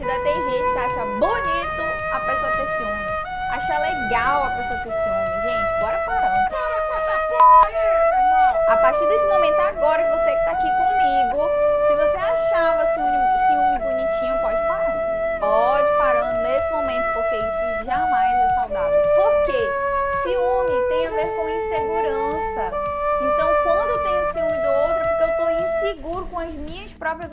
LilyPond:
\new Staff \with { instrumentName = "flute" } { \time 4/4 \tempo 4 = 74 b'4. cis''8 dis''2 | fis''2 e''4. fis''8 | dis''4. e''8 fis''8 e''8 d''4 | e''4 fis''4 d''4 e''4 |
fis''4 e''2 d''4 | e''2 fis''4 d''4 | cis''4 b'4 a'2 | d''2 e''2 | }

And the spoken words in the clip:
Ainda tem gente que acha bonito a pessoa ter ciúme. Acha legal a pessoa ter ciúme. Gente, bora parando. Para com essa porra aí, meu irmão! A partir desse momento, agora que você que tá aqui comigo, se você achava ciúme, ciúme bonitinho, pode parando. Pode parando nesse momento, porque isso jamais é saudável. Por quê? Ciúme tem a ver com insegurança. Então, quando eu tenho ciúme do outro, é porque eu estou inseguro com as minhas próprias